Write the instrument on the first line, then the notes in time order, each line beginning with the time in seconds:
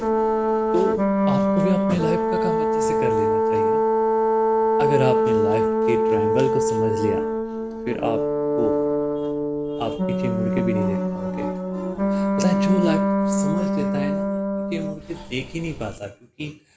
bassoon
0.00 A3
0.96 G3
1.96 A3
7.97 D3
9.97 F#3
11.96 G3